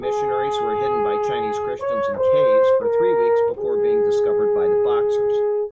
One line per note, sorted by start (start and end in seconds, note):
0.01 1.79 G#4
1.79 2.15 C#5
2.16 2.81 C5
2.81 3.53 A#4
3.56 5.71 G#4